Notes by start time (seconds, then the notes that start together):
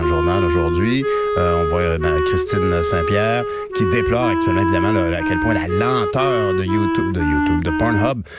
0.00 F4
0.99 G#4
1.97 F#4
2.45 G#4
3.69 F#4
4.17 E4
5.15 D#4
5.65 G#4
6.15 F#4
6.63 E4
7.15 D4
7.62 D#4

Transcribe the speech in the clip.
le journal aujourd'hui. on voit Christine Saint-Pierre qui déplore actuellement évidemment à quel point la lenteur de YouTube, de YouTube, de Pornhub,